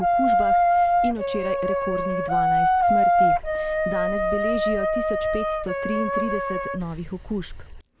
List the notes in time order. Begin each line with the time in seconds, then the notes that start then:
0.00 F5
1.17 C#5
2.28 F#5
2.82 F5
3.43 D#5
5.66 C#5